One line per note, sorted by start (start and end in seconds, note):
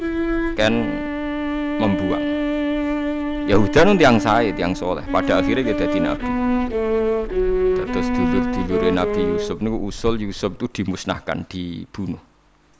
0.00 0.56 E4
0.56 5.05 D4
5.05 5.61 C#4
5.63 6.19 D4
6.20 6.71 B3
6.71 7.27 A3
7.30 7.86 F#3
7.86 8.69 B3
8.69 8.97 A3
8.99 9.55 G#3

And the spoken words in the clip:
kan membuang. Yahuda nun tiang saya, tiang soleh. Pada akhirnya dia jadi nabi. Dados dulur-dulur Nabi Yusuf niku usul Yusuf itu dimusnahkan, dibunuh.